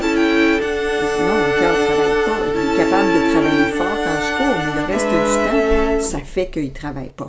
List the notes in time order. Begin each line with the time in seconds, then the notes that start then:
0.00 C#4 E4 A4 A5
0.16 G5
0.59 D4 F#5
2.53 C#4 E4 A5
3.41 G5
3.70 D4 F#5
4.90 G#3 B4 E5
5.50 A3 C#4 A4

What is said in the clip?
sais. Non, le cœur ne travaille pas. Il est capable de travailler fort quand je cours, mais le reste du temps, ça fait qu'il ne travaille pas